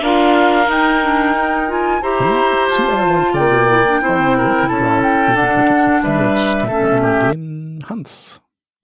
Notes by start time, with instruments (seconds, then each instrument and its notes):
0.00 bassoon D4, clarinet F4, oboe A#4, flute F5
0.65 clarinet D#4, bassoon D#4, flute G5
1.01 clarinet D4
1.34 clarinet D#4
1.67 clarinet F4, flute G#5
2.02 bassoon E4, clarinet G4, oboe C5, flute A#5
2.68 bassoon F4, flute A5
3.00 clarinet F4
3.33 bassoon A#3, oboe D5, flute G5
3.67 clarinet E4
3.87 clarinet D4
4.01 bassoon C4, clarinet E4, oboe C5
4.37 oboe A#4
4.67 bassoon C#4, oboe A4, flute A5
5.02 flute G5
5.33 clarinet D4, bassoon D4, flute F#5
6.02 bassoon G3, oboe B4, flute E5
6.67 bassoon A3, clarinet C#4, oboe A4
7.02 oboe G4